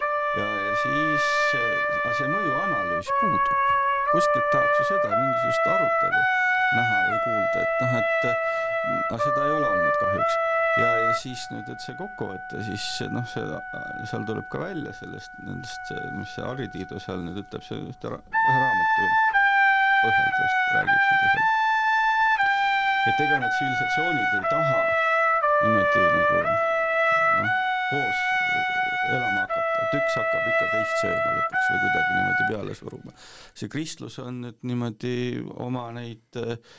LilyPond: \new Staff \with { instrumentName = "trumpet" } { \time 4/4 \tempo 4 = 59 d''2. cis''4 | d''4 e''4 fis''4 e''4~ | e''4 d''4 e''4 fis''4~ | fis''1~ |
fis''2 a''4 g''4 | fis''8 g''8 a''4 g''4 fis''4 | e''4 d''4 e''4 fis''4~ | fis''4 e''2 fis''4 | }